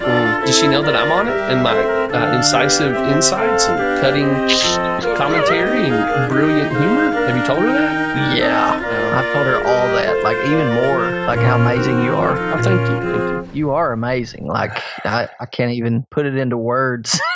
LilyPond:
<<
  \new Staff \with { instrumentName = "clarinet" } { \time 4/4 \tempo 4 = 143 d''4 a'4 d''4 e''4~ | e''4 f''2 e''4 | f''2 dis''2 | d''4 dis''4 f''4 dis''4 |
f''2 g''2 | dis''4 d''2 dis''4 | c''4 d''4 c''4 ais'4~ | ais'4 a'4 ais'4 gis'4 | }
  \new Staff \with { instrumentName = "trumpet" } { \time 4/4 a'2 ais'2 | c''8 ais'8 a'4 g'2 | a'4 g'2 a'4 | f'4 g'4 gis'4 g'4 |
c''4 ais'2. | a'4 ais'2. | c''4. ais'4 a'8 f'4 | fis'4 f'2. | }
  \new Staff \with { instrumentName = "cello" } { \time 4/4 f'4 e'4 f'4 g'4 | c'4 d'2 c'4~ | c'4 d'4 c'2 | ais4. dis'4 d'8 dis'4~ |
dis'4 d'4 dis'4. d'8 | dis'4 f'2 g'4 | f'2. cis'4 | c'4. dis'8 cis'4 c'4 | }
  \new Staff \with { instrumentName = "tuba" } { \time 4/4 d'4 c'4 ais4 g4 | a4 d4 b4 c'4 | a4 b4 c'4 f4 | ais8 gis8 g8 c'8 gis8 ais8 dis4 |
gis4 ais4 dis4 dis'4 | c'4 ais4. gis8 g4 | a4 ais4 f4 ais,4 | dis4 f4 ais,4 f4 | }
>>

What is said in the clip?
Mm. Does she know that I'm on it and my uh, incisive insights and cutting commentary and brilliant humor? Have you told her that? Yeah, Um, I've told her all that. Like even more, like how amazing you are. oh, thank you, thank you. You are amazing. Like I, I can't even put it into words.